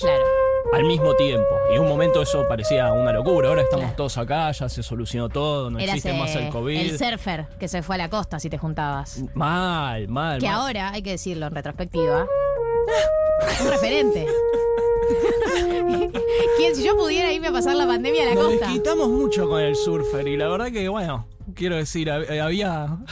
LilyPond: \new Staff \with { instrumentName = "horn" } { \time 4/4 \tempo 4 = 93 c''4 ais'8 c''8 cis''4 c''8 cis''8 | dis''4 c''4 cis''2~ | cis''1~ | cis''1~ |
cis''2~ cis''8 b'8 cis''8 ais'8 | dis''4 cis''8 gis'8 ais'2 | f'4 ais'4 gis'8 fis'8 f'4 | ais'4 gis'2. | }